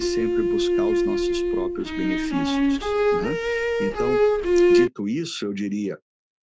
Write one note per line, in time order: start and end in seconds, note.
0.00 1.85 F4
1.85 2.30 D#4
2.30 2.77 C#4
2.81 3.24 G#4
3.24 3.94 A#4
3.94 4.41 G#4
4.44 4.88 F4